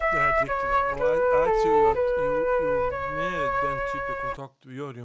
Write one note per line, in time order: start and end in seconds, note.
0.00 0.46 E5
0.47 0.95 C#5
0.99 1.45 B4
1.45 1.94 A4
1.94 2.90 B4
2.90 4.35 C#5